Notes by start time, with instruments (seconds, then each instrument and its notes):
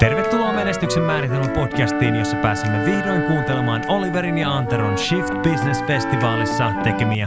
0.00 bassoon A3, clarinet A4, oboe C#5, flute E5
0.42 bassoon F#3, clarinet A#4, flute F#5
0.63 flute E5
0.80 bassoon B3, clarinet F#4, oboe B4, flute D5
1.06 clarinet G4
1.25 bassoon C#4, clarinet F#4, oboe A4, flute E5
1.44 clarinet E4
1.68 clarinet D4, bassoon D4, flute F#5
2.54 bassoon D3
4.22 bassoon D4
4.63 bassoon A#3, clarinet C#4, oboe C#5
5.06 bassoon B3, clarinet D4, oboe F#4
5.45 oboe G4, flute G5
5.90 bassoon C#4, clarinet E4, oboe A4
6.32 bassoon D4, flute A5
6.56 clarinet D4
6.72 bassoon G3, oboe B4, flute G5
6.97 flute F#5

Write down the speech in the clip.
Tervetuloa Menestyksen määritelmä podcastiin, jossa pääsemme vihdoin kuuntelemaan Oliverin ja Anteron Shift Business Festivaalissa tekemiä